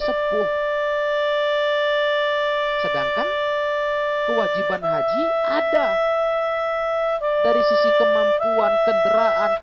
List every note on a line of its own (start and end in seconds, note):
0.00 4.79 D5
4.81 7.20 E5
7.20 8.38 D5
8.38 9.58 E5